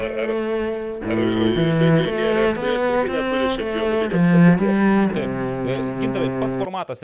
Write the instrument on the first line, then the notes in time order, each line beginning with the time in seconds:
cello
0.00 A3
1.04 A2
1.55 E3
2.05 A3
2.55 B3
3.07 C4
3.59 A3
4.12 F3
4.58 G3
5.13 C3